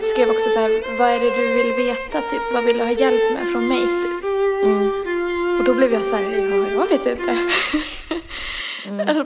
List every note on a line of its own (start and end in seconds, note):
0.00 0.81 A4
0.81 2.08 C5
2.10 2.95 A#4
2.95 3.38 A4
3.38 4.21 F4
4.21 5.05 G4
5.05 5.88 F4
5.88 7.15 G4
7.18 7.60 F4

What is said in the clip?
skrev också så här, vad är det du vill veta typ? Vad vill du ha hjälp med från mig typ? Och då blev jag så här, ja, jag vet inte. alltså